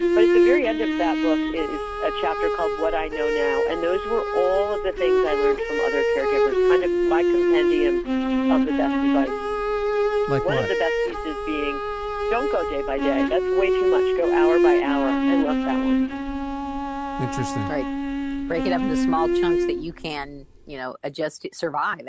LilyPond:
\new Staff \with { instrumentName = "viola" } { \time 4/4 \tempo 4 = 97 f'4 dis'4. gis'4.~ | gis'4 ais'4 gis'2 | fis'8 gis'8 ais'4 gis'8 fis'8 f'4~ | f'4 c'4 cis'4 gis'4~ |
gis'4 ais'4 gis'2~ | gis'4 cis'8 fis'4. f'4 | cis'4 c'4 cis'2~ | cis'2 c'4 f'4 | }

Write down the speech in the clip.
But at the very end of that book is a chapter called What I Know Now. And those were all of the things I learned from other caregivers, kind of my compendium of the best advice. Like One what? of the best pieces being don't go day by day. That's way too much. Go hour by hour. I love that one. Interesting. Right, break it up into small chunks that you can, you know, adjust to survive.